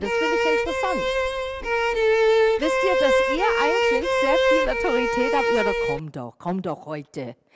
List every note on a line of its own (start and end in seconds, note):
0.04 0.65 A#4
0.65 1.62 C5
1.63 1.94 A#4
1.94 2.59 A4
2.60 3.36 C5
3.36 4.01 A#4
4.02 4.67 C5
4.68 5.97 A#4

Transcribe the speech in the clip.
Das finde ich interessant. Wisst ihr, dass ihr eigentlich sehr viel Autorität habt? Ja, da komm doch, komm doch heute.